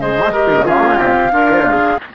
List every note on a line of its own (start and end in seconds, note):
0.00 0.63 G#3
0.00 0.33 G#4
0.00 0.32 C5
0.00 0.67 D#5
0.32 0.63 G4
0.32 0.65 A#4
0.63 0.96 C#4
0.63 1.30 F4
0.63 0.98 G#4
0.63 1.98 F5
0.98 1.31 C4
0.98 1.31 G4
1.31 1.97 D4
1.31 1.98 F4
1.31 1.66 A#4
1.68 1.98 G#4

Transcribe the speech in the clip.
must be Well, wrong. try it. Here.